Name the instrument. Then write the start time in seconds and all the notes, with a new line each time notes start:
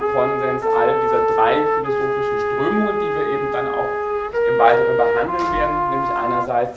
trombone
0.00 G#4
0.61 A4
1.84 G#4
4.32 A#4
5.27 F4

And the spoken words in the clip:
Konsens all dieser drei philosophischen Strömungen, die wir eben dann auch im Weiteren behandeln werden, nämlich einerseits